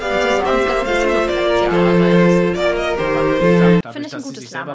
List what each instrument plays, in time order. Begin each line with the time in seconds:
0.00 cello B3, viola G4, violin D5 F5
0.44 cello C4, violin C5 E5
0.68 cello A#3
0.84 cello A3, viola F4, violin F5
1.08 violin E5
1.27 cello A#3, violin D5
1.47 violin A#4
1.70 cello F3, violin A4 C5
2.54 cello A#3, violin A#4 D5
2.75 violin D#5
2.96 cello D#3, viola G4, violin C5
3.39 cello F3, viola F4, violin A4
3.60 viola D#4